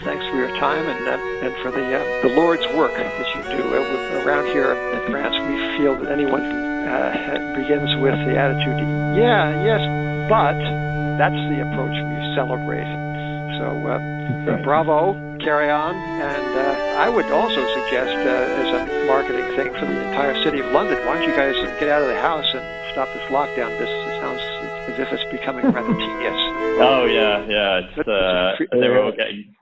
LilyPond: <<
  \new Staff \with { instrumentName = "trumpet" } { \time 4/4 \tempo 4 = 70 cis''2 dis''4 e''4 | fis''4 d''4 e''4 fis''4~ | fis''1~ | fis''1~ |
fis''2 a''2~ | a''4 g''4 fis''4 e''4 | dis''2 e''2~ | e''2 c''2 | }
  \new Staff \with { instrumentName = "violin" } { \time 4/4 ais'2 b'2 | cis''4 b'4 a'2~ | a'1~ | a'1~ |
a'2. d''4 | cis''4 b'4 a'8 b'4.~ | b'1~ | b'2. a'8 gis'8 | }
  \new Staff \with { instrumentName = "cello" } { \time 4/4 fis'2. gis'4 | fis'2 e'4 d'4~ | d'1~ | d'1~ |
d'2~ d'8 e'8 fis'8 g'8 | a'4 d'8 e'8 fis'4 g'4 | fis'8 e'8 fis'16 gis'16 a'8 gis'2~ | gis'2 e'2 | }
  \new Staff \with { instrumentName = "double bass" } { \time 4/4 fis2 b4 ais8 gis8 | ais4 b4 cis'4 d'4~ | d'4 d2.~ | d1~ |
d2. d'4 | a4 b8 cis'8 d'8 b8 g8 a8 | b2 e2~ | e2 a8 b8 c'4 | }
>>